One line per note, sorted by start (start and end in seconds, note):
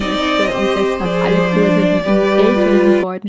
0.00 1.01 C4
0.00 0.48 D#4
0.00 0.48 D5
0.00 0.99 D#5
0.49 0.99 G4
0.49 2.01 C5
0.99 2.03 F3
0.99 1.50 G#4
0.99 3.04 D5
1.51 2.02 D4
2.04 3.04 G3
2.04 2.54 G4
2.04 3.04 B4
2.54 3.04 F4